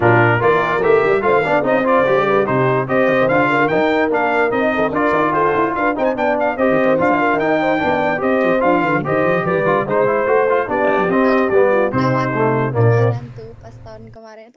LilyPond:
<<
  \new Staff \with { instrumentName = "trumpet" } { \time 4/4 \tempo 4 = 146 ais'4 d''4 e''4 f''4 | dis''8 d''4. c''4 dis''4 | f''4 g''4 f''4 dis''4 | d''4 c''4 f''8 g''16 gis''16 g''8 f''8 |
dis''4 f''4 g''2 | dis''4 f''4 dis''4 d''4 | c''2 d''4 dis''4 | d''4 c''2 d''4 | }
  \new Staff \with { instrumentName = "horn" } { \time 4/4 f'4 ais'2 c''8 d''8 | c''4. b'8 g'4 c''4~ | c''8 ais'2. a'8 | ais'4 a'4 b'8 c''8 d''4 |
c''4. ais'4 c''8 d''4 | c''4. b'8 c''4 b'4 | c''2 g'2~ | g'8 f'8 dis'2 d'8 c'8 | }
  \new Staff \with { instrumentName = "trombone" } { \time 4/4 d'4 f'4 g'4 f'8 d'8 | dis'8 f'8 g'4 dis'4 g'4 | f'4 dis'4 d'4 dis'4 | f'2~ f'8 dis'8 d'4 |
g'4 f'4 dis'4 d'4 | g'4 f'4 g'4. f'8 | dis'8 e'8 fis'8 f'8 d'4 c'4 | b4 c'4 a4 ais4 | }
  \new Staff \with { instrumentName = "tuba" } { \time 4/4 ais,4 ais4 a8 g8 a8 b8 | c'4 g4 c4 c'4 | d'4 dis'4 ais4 c'4 | d'8 dis'8 f'8 e'8 d'8 c'8 b4 |
c'4 d'4 dis'4 b4 | c'4 d'8 d8 dis8 f8 g4 | gis4 a4 b4 c'4 | g4 c2 ais,4 | }
>>